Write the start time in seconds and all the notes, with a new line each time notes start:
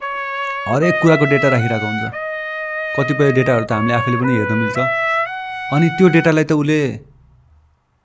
0.00 C#5
0.81 D#5
1.06 E5
1.58 F#5
2.11 D#5
3.69 C#5
4.22 B4
4.75 E5
5.26 F#5